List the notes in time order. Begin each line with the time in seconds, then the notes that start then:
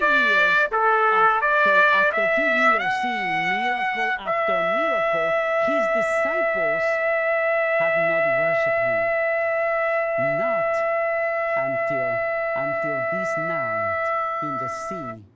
0.00 D5
0.71 A4
1.41 D5
2.12 E5
2.79 F#5
4.25 E5